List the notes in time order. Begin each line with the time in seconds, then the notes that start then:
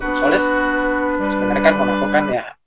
0.00 B3 D4 F#4 B4
1.18 G3 B4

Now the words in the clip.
soalnya sebenarnya kan Monaco kan ya